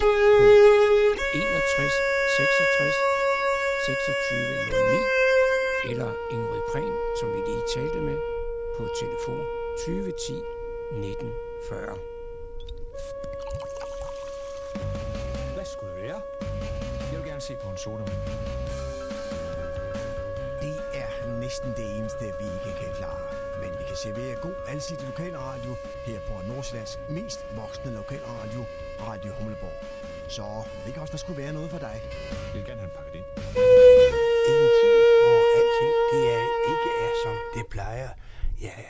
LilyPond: \new Staff \with { instrumentName = "violin" } { \time 4/4 \tempo 4 = 51 gis'4 cis''2. | c''4 ais'2.~ | ais'2. cis''4~ | cis''1~ |
cis''1~ | cis''1~ | cis''1~ | cis''8 b'8 ais'2. | }